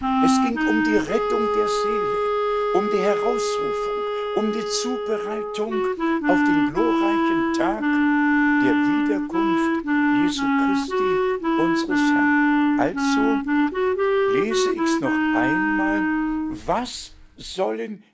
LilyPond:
\new Staff \with { instrumentName = "clarinet" } { \time 4/4 \tempo 4 = 116 c'4 dis'4 gis'2~ | gis'1~ | gis'2. fis'8 e'8 | d'4 e'2 d'4~ |
d'2 e'4 d'4 | cis'4 fis'4 e'4 d'4~ | d'4 cis'4 d'8 fis'8 g'4 | fis'8 e'8 dis'2. | }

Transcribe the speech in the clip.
Es ging um die Rettung der Seele, um die Herausrufung, um die Zubereitung auf den glorreichen Tag der Wiederkunft Jesu Christi, unseres Herrn. Also lese ich es noch einmal, was sollen